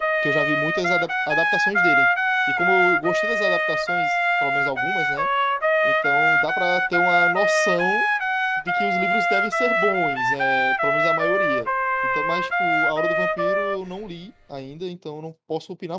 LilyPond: \new Staff \with { instrumentName = "trumpet" } { \time 4/4 \tempo 4 = 139 dis''2 f''8 fis''8 gis''4 | f''4 fis''4 f''4 dis''4~ | dis''4 f''2 fis''4 | cis''4 dis''4 f''4 fis''4 |
f''4 dis''4 gis''4 fis''4 | f''2 e''4 f''8 a''8 | g''4 e''4 d''4 c''4~ | c''4 f''4 dis''4 d''4 | }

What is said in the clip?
que eu já vi muitas adaptações dele. E como eu gostei das adaptações, pelo menos algumas, né? Então dá para ter uma noção de que os livros devem ser bons, é, pelo menos a maioria. Então, mas tipo, A Hora do Vampiro eu não li ainda, então não posso opinar